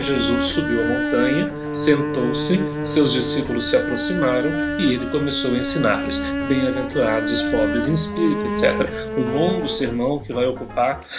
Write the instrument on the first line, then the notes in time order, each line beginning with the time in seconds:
cello
0.00 C#4
0.52 D4
1.50 D3
3.46 D4
4.94 C#4
6.92 D4
7.88 G#3
8.88 A3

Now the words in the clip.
Jesus subiu a montanha, sentou-se, seus discípulos se aproximaram e ele começou a ensinar-lhes: Bem-aventurados os pobres em espírito, etc. Um longo sermão que vai ocupar